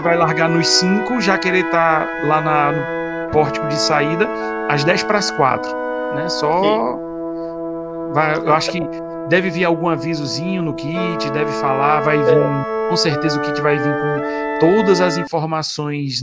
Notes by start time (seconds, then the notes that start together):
0.00 D#4 F#4 B4 F#5
1.07 E4 G#5
2.17 E3
3.27 A3 C#5 E5
4.38 F#5
5.45 B3 D#4 B4
6.53 E3 E4 G#5
10.92 A3 C#5 E5
12.02 A4
13.07 D4 D5 F#5
13.65 G5
14.17 E5 A5
14.74 C#4